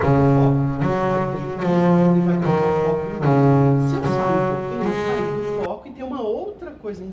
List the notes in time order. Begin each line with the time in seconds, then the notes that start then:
0.02 C#3
0.82 F#3
1.63 F3
2.44 D#3
3.24 C#3
4.05 F#3
4.84 G#3